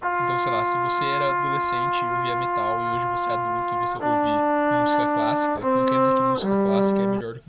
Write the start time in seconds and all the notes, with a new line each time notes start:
0.02 F4
4.00 D4
5.60 C4
6.41 G3